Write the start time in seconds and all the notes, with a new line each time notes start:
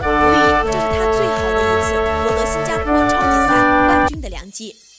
0.00 D3 A4 D5 F#5
0.62 A3 C#5 E5
2.84 D4 D5 F#5
3.18 C#4
3.45 B3 D4 G5